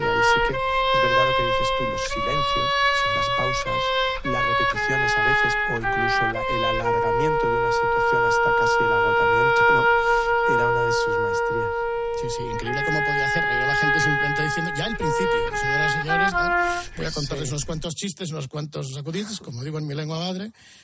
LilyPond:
\new Staff \with { instrumentName = "oboe" } { \time 4/4 \tempo 4 = 114 ais'4 c''2. | cis''2. c''4 | cis''4 gis'2 g'4 | c''4 ais'2.~ |
ais'1~ | ais'1 | gis'1~ | gis'8 ais'4 gis'4 g'8 f'4 | }